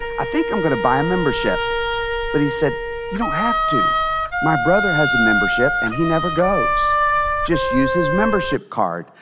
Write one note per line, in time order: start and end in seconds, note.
0.00 3.19 A#4
3.20 4.28 D#5
4.31 5.90 F5
5.90 6.41 D#5
6.41 7.48 D5
7.50 8.56 C5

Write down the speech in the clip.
I think I'm gonna buy a membership. But he said, You don't have to. My brother has a membership and he never goes. Just use his membership card.